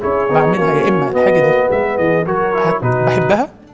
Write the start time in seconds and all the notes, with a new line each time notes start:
0.00 C#4 E4 G#4 C#5
0.29 B3 D#4
0.55 A#3 C#4 F#4
1.12 B3 D#5
1.41 A#3
1.70 G#3 B4 E5
1.97 E3 G#4 D#5
2.25 F#3 F#4 A#4 C#5
2.53 E4
2.81 B2 D#4 F#4 B4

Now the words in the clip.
بعملها يا إما الحاجة دي هت بحبها